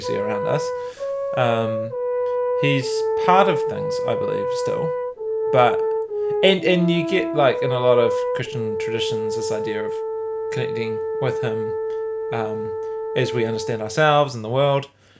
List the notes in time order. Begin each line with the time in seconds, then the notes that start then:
0.01 B4
0.97 C#5
1.90 B4
2.80 A4
3.73 B4
5.16 A4
6.08 G#4
6.57 E4
7.49 B4
8.43 A4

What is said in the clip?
see around us um, he's part of things i believe still but and and you get like in a lot of christian traditions this idea of connecting with him um, as we understand ourselves and the world